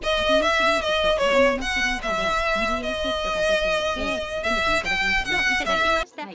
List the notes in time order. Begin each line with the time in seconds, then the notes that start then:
0.03 D#5
0.42 E5
0.81 D#5
1.18 C#5
1.61 F#5
2.02 E5
2.82 D#5
4.43 E5
4.84 G5
5.24 F#5
5.65 E5